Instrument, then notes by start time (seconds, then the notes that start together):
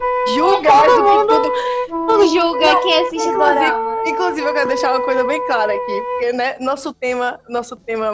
saxophone
0.00 B4
0.64 C#5
1.27 B4
1.87 E4
2.49 B4
3.14 A4
4.37 B4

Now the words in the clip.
julga Todo mais do que tudo. Não julga Não, quem assiste inclusive- dorama. Inclusive, eu quero deixar uma coisa bem clara aqui, porque né, nosso tema, nosso tema